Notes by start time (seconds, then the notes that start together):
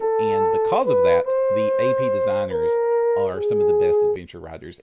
0.00 A4
0.83 B4
1.24 C5
2.50 A#4
3.33 G#4